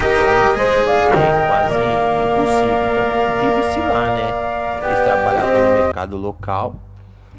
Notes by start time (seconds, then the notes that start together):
0.00 D#4 G4 A#4 D#5
0.54 G#3 G#4 C5
0.86 D5 F5
1.13 D#3 A#4 D#5 G5
1.70 A#3 D5 F5
4.81 B3 G4 G5
5.38 C4 C5 D#5